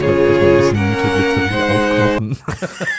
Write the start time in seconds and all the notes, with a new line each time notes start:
0.00 C#3 F4 G#4 C#5
0.73 A#3 C#4 A#4 F#5
1.50 G#3 D#4 C5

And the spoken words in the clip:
so. man erstmal ein bisschen Nitroglycerin aufkochen.